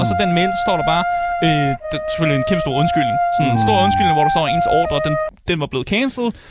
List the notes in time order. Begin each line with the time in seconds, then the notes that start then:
0.00 F5
1.80 D#5
2.69 F5
3.54 G5
4.44 F5
4.84 D#5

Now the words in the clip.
og så den mail, så står der bare, øh, der, er selvfølgelig en kæmpe stor undskyldning. Sådan en Mm. stor undskyldning, hvor der står, ens ordre, den, den var blevet cancelled,